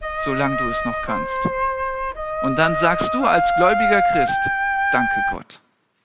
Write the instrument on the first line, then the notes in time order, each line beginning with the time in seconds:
flute
0.00 D#5
1.07 C5
2.14 D#5
3.20 F5
4.27 G5